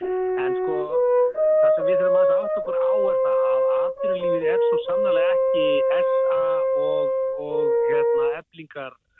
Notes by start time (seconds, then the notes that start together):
0.01 F#4
0.89 B4
1.34 D#5
1.79 C#5
2.42 D#5
2.65 C5
3.96 C#5
4.19 C5
4.41 A#4
4.84 C5
7.49 A#4